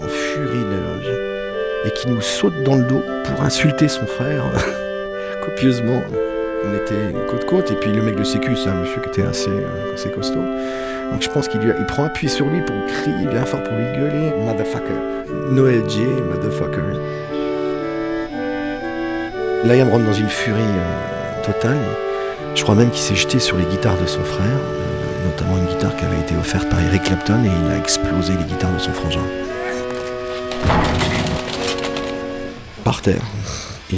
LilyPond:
<<
  \new Staff \with { instrumentName = "clarinet" } { \time 4/4 \tempo 4 = 59 d''2. e''4 | d''2 c''4 d''4 | e''4 d''4 e''4 fis''4 | g''4 e''2 d''4~ |
d''2 g''4 fis''4 | e''2 d''2~ | d''4 e''4 fis''4 e''4 | fis''8 cis''8 dis''2 cis''4 | }
  \new Staff \with { instrumentName = "clarinet" } { \time 4/4 a'4 b'8 c''8 d''4. c''8~ | c''4 b'4 a'4 g'4~ | g'2. a'4 | g'4 b'4 a'8 g'8 fis'4~ |
fis'4 a'4 b'8 cis''8 d''4~ | d''4 cis''4 a'2~ | a'2. g'4 | fis'1 | }
  \new Staff \with { instrumentName = "viola" } { \time 4/4 fis'4 g'2.~ | g'2 e'4 d'4 | c'4 g4 c'2 | d'2 cis'4 a4~ |
a4 fis'8 e'8 d'8 e'8 fis'8 d'8 | b'4 a'8 g'8 fis'2~ | fis'4 cis'4 d'2 | cis'4 b2 cis'4 | }
  \new Staff \with { instrumentName = "tuba" } { \time 4/4 d'4 g8 a8 b8 g8 c'4 | g2 a4 b4 | c'4 b4 c'4 a4 | b4 g4 a4 d4~ |
d4 d'8 cis'8 b4 a4 | g4 a4 d2~ | d4 a4 d'2 | ais4 b2 ais4 | }
>>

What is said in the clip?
en furie de la loge et qui nous saute dans le dos pour insulter son frère copieusement. On était côte-côte, et puis le mec de Sécu, c'est un monsieur qui était assez, euh, costaud. Donc je pense qu'il il prend appui sur lui pour crier bien fort, pour lui gueuler Motherfucker. Noël J, motherfucker. Liam rentre dans une furie euh, totale. Je crois même qu'il s'est jeté sur les guitares de son frère, euh, notamment une guitare qui avait été offerte par Eric Clapton, et il a explosé les guitares de son frangin. par terre. Il